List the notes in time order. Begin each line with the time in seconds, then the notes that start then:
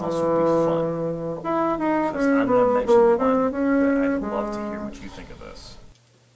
0.00 E3
1.43 E4
1.78 D#4
2.13 C#4
2.46 B3
2.86 A#3
3.17 C4
3.51 C#4
4.20 G#3